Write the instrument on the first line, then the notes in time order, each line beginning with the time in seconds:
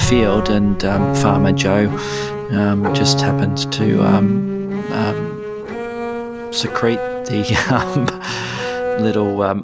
double bass
0.00 F#3
0.95 C#3
1.90 G#3
2.88 C#3
3.81 G3
4.74 G#3
5.71 A#3
6.68 B3
7.63 F#3
8.56 B3